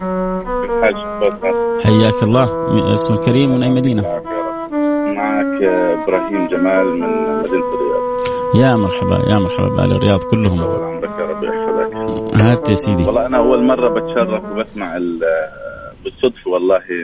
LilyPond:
\new Staff \with { instrumentName = "bassoon" } { \time 4/4 \tempo 4 = 131 fis4 b8 ais8 gis4 ais4 | b4 e2.~ | e4~ e16 e'4 d'4 cis'8.~ | cis'16 dis'4 e'8 dis'8 cis'8 b8 a8.~ |
a16 b2.~ b8.~ | b2. e4 | gis4 a4 a,4 e8 d8 | c4 d4 e4 fis8 gis8 | }